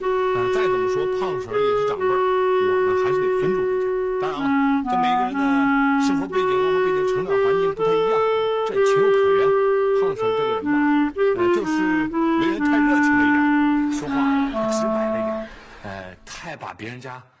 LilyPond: \new Staff \with { instrumentName = "clarinet" } { \time 4/4 \tempo 4 = 124 fis'2. gis'4 | fis'1~ | fis'4 cis'4 b4 cis'4~ | cis'4 fis'2 g'4 |
a'2 g'2~ | g'4 a'4 d'4 g'8 f'8 | dis'4 e'4 d'2~ | d'4 cis'4 a2 | }